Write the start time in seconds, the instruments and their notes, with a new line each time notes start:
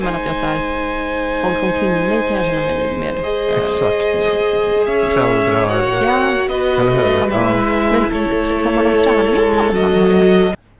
0.00 cello G#3, viola D#4, violin C5 G#5
3.22 viola G#4, violin D#5
4.85 cello C#4, violin C#5 E5
5.67 cello A#3, viola F#4, violin F#5
6.47 cello B3, violin B4 D#5
6.88 cello A3
7.29 cello G#3, viola E4, violin E5
8.09 cello A3, violin A4 C#5
9.34 cello G#3
9.71 cello F#3, viola F#4, violin D#5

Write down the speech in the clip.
Men att jag så här... Folk omkring mig kan jag känna mig mer... eh, exakt. Föräldrar, Ja, eller hur? anhöriga. Ja. men får man någon träning att prata med anhöriga?